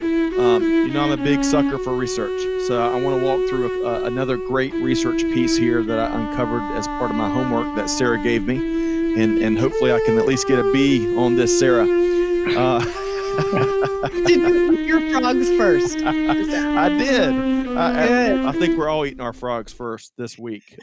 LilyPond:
\new Staff \with { instrumentName = "viola" } { \time 4/4 \tempo 4 = 102 e'8 fis'8 e'8 dis'8 cis'4 fis'4~ | fis'1 | e'2 d'2~ | d'2~ d'8 e'4.~ |
e'8 a'4 g'4 f'4.~ | f'2 g'2 | f'4 dis'4 f'4 dis'4 | d'4 c'4 b4 c'8 e'8 | }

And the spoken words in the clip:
um, you know I'm a big sucker for research, so I want to walk through a, uh, another great research piece here that I uncovered as part of my homework that Sarah gave me, and and hopefully I can at least get a B on this, Sarah. Uh, did you eat your frogs first? I did. I, I, think we're all eating our frogs first this week.